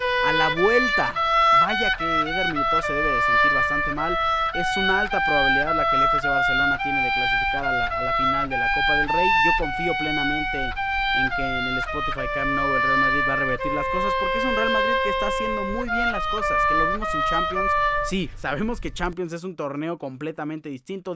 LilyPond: \new Staff \with { instrumentName = "oboe" } { \time 4/4 \tempo 4 = 106 b'4 d''4 e''4 fis''8 e''8 | fis''8 e''8 d''2 e''4 | fis''4 g''4 e''4 f''4 | g''4. f''8 e''4 g''4 |
a''4 fis''2 g''4 | f''4 dis''8 d''2~ d''8 | c''1 | f''8 dis''8 d''4 dis''4 d''4 | }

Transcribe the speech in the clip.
a la vuelta. Vaya que Eder Militao se debe de sentir bastante mal. Es una alta probabilidad la que el FC Barcelona tiene de clasificar a la, final de la Copa del Rey. Yo confío plenamente en que en el Spotify Camp Nou el Real Madrid va a revertir las cosas porque es un Real Madrid que está haciendo muy bien las cosas. Que lo vimos en Champions. Sí, sabemos que Champions es un torneo completamente distinto.